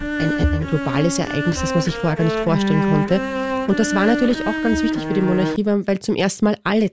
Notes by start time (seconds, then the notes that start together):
0.00 D4
0.62 C#4
1.26 D4
1.55 C4
1.88 A#3
2.17 A3
2.47 G3
3.08 C4
3.69 D4
4.33 D#4
4.95 D#3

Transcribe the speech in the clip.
ein, ein, ein globales Ereignis, das man sich vorher gar nicht vorstellen konnte. Und das war natürlich auch ganz wichtig für die Monarchie, weil zum ersten Mal alle